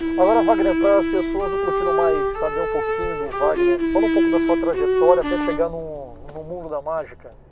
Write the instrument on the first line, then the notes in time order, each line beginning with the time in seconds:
viola
0.00 E4
1.40 G4
2.34 A4
3.31 G4
3.55 F4
3.78 E4
4.73 F#4
5.21 D4